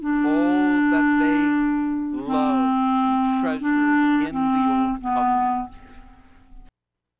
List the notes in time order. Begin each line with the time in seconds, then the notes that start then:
0.00 D4
2.26 C4
3.60 D4
4.30 C4
5.00 B3